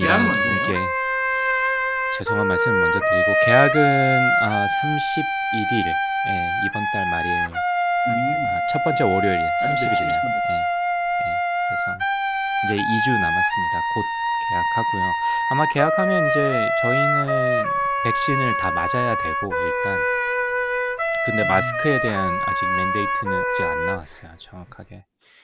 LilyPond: \new Staff \with { instrumentName = "trumpet" } { \time 4/4 \tempo 4 = 80 cis''4 c''2 ais'4 | dis''4 f''4 g''2~ | g''4 gis''4 f''2~ | f''1 |
g''4 gis''4 ais''2~ | ais''4 dis''4 e''4 dis''8 cis''8~ | cis''2 b'2 | e''4 dis''8 cis''4. b'4 | }